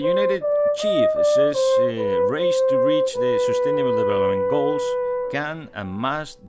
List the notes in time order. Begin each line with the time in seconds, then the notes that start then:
0.00 C5
0.41 D5
0.78 D#5
1.15 D5
1.54 C5
1.96 B4
2.36 C5
3.13 B4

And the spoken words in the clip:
United Chief says uh, race to reach the Sustainable Development Goals can and must